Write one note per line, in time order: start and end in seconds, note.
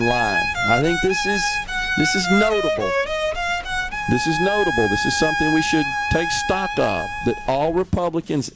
0.00 0.55 G#5
0.55 0.83 F5
0.83 1.09 F#5
1.09 1.65 G#5
1.68 2.23 F#5
2.23 2.49 F5
2.49 2.77 D#5
2.80 3.06 C#5
3.06 3.34 D#5
3.34 3.62 F5
3.64 3.91 F#5
3.91 7.83 G#5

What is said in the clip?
line. I think this is this is notable. This is notable. This is something we should take stock of that all Republicans